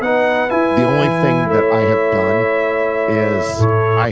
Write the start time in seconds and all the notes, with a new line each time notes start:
0.00 B3 D#4 B4 F#5
0.49 E4 G#5
0.99 E3
1.45 A3 C#5 E5
3.57 A2 A4 C#5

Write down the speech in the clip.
The only thing that I have done is I